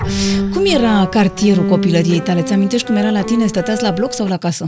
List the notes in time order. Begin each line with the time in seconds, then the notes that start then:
0.02 G3
0.72 F#3
1.41 G3
2.16 C4
2.84 B3
3.21 A3
3.55 B3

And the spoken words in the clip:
Cum era cartierul copilăriei tale? Ți-amintești cum era la tine? Stăteați la bloc sau la casă?